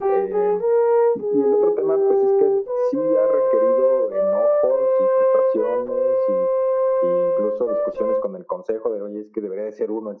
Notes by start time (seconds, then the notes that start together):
0.01 G4
0.30 G#4
0.59 A#4
1.19 G#4
1.76 G4
2.66 B4
2.94 C5
4.11 D5
4.70 C5
5.56 B4
5.87 C5
7.65 D5
7.95 C5